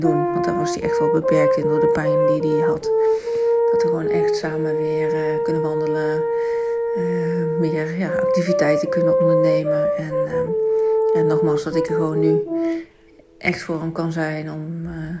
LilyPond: \new Staff \with { instrumentName = "horn" } { \time 4/4 \tempo 4 = 149 f'2 ais'4 c''4 | ais'4 c''4 ais'4 a'4 | ais'2 gis'4 ais'4~ | ais'1~ |
ais'1 | c''4 d''4 c''2 | d''4 c''8 b'8 a'2~ | a'4 b'8 a'8 gis'4 e'4 | }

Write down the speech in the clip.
doen. Want daar was hij echt wel beperkt in door de pijn die hij had. Dat we gewoon echt samen weer kunnen wandelen, meer ja, activiteiten kunnen ondernemen. En, uh, en nogmaals, dat ik er gewoon nu echt voor hem kan zijn om